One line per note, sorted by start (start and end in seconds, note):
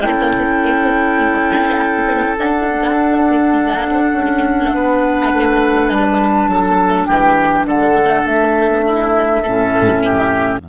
0.00 2.37 C#4
0.00 2.37 E4
0.00 4.73 A4
0.00 2.35 G5
2.37 4.12 D4
2.37 9.43 D4
2.37 5.91 F#5
4.12 4.71 C#4
4.73 5.33 B3
4.73 6.50 B4
5.33 5.90 A3
5.90 6.48 G3
5.90 7.05 A5
6.48 7.06 F#3
6.48 7.07 A4
7.05 7.64 E3
7.05 7.66 G4
7.05 7.64 G5
7.64 8.23 D3
7.64 8.84 A4
7.64 8.26 F#5
8.25 9.42 A3
8.25 10.59 E5
8.87 9.42 E4
9.42 10.59 A2
9.42 10.59 C#4
9.42 10.00 A4
10.04 10.59 G4